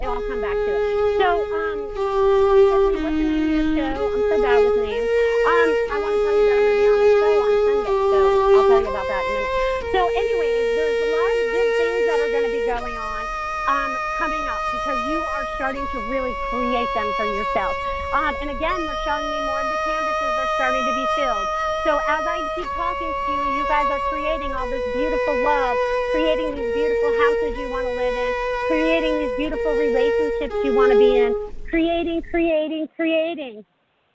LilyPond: \new Staff \with { instrumentName = "viola" } { \time 4/4 \tempo 4 = 61 gis'2 g'4 dis'4 | gis'4 ais'4 gis'2 | g'4 c''4 ais'2~ | ais'4 dis''2. |
cis''2. dis''4~ | dis''2. cis''4~ | cis''4 b'2 ais'4 | b'2 ais'4 gis'4 | }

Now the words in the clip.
I'll come back to it. So, um, Tiffany, what's the name of your show? I'm so bad with names. Um, I want to tell you that I'm going to be on her show on Sunday, so I'll tell you about that in a minute. So, anyways, there's a lot of good things that are going to be going on um, coming up because you are starting to really create them for yourself. Um, and again, they're showing me more of the canvases are starting to be filled. So as I keep talking to you, you guys are creating all this beautiful love, creating these beautiful houses you want to live in, creating these beautiful relationships you want to be in, creating, creating, creating.